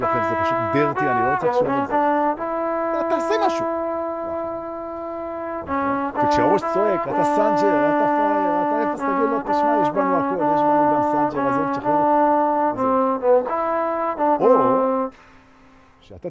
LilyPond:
\new Staff \with { instrumentName = "trombone" } { \time 4/4 \tempo 4 = 127 e'2 fis'4 b8 cis'8 | d'4 e'2.~ | e'1 | cis'4 d'4 e'4 d'4~ |
d'2. cis'4 | d'4 cis'4 d'2 | cis'4 d'2 c'4 | b8 e'4. d'8 c'4. | }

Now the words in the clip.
לכם, זה פשוט dirty, אני לא רוצה לחשוב על זה. כן. תעשה משהו. נכון. נכון. וכשהראש צועק, אתה סנג'ר, אתה פרייר, אתה אפס, תגיד לו, תשמע, יש בנו הכל, יש בנו גם סנג'ר, עזוב, תשחרר אותי. איזה יופי. או שאתה